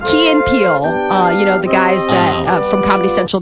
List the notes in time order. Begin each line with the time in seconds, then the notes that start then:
0.00 A3 F4 C5 F5
0.81 B3 D4 G4 G5
1.23 F5
1.63 C4 D#5
2.45 G3 B3 D5
2.91 F4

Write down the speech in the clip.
Key and Peele. Uh, you know, the guys that Oh. uh, from Comedy Central.